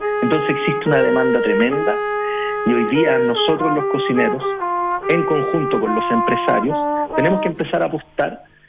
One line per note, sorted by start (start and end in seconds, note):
0.00 0.83 G#4
0.84 1.68 A#4
1.70 2.94 G#4
2.94 3.35 A#4
3.35 3.56 G#4
3.58 3.78 F4
3.78 4.14 G4
4.14 4.35 G#4
4.41 4.59 G4
4.59 5.01 F4
5.02 5.85 G4
5.85 6.67 F4
6.67 7.09 D4
7.12 7.53 D#4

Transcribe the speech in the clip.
Entonces existe una demanda tremenda y hoy día nosotros los cocineros, en conjunto con los empresarios, tenemos que empezar a apostar